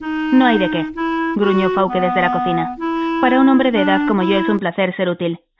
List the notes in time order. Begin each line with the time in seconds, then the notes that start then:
0.00 D#4
0.93 E4
1.38 F#4
1.85 B3
2.77 E4
3.71 D4
4.15 E4